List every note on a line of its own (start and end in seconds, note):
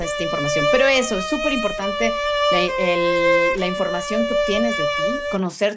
0.02 0.90 D5
0.90 1.80 D#5
1.81 2.67 D5
2.67 3.57 C5
3.58 5.37 D5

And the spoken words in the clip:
a esta información. Pero eso, es súper importante la, la, información que obtienes de ti, conocer